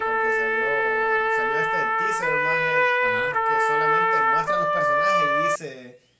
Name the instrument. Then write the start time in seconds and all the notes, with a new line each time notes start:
trumpet
0.00 A4
2.21 B4
3.33 A4
4.46 D5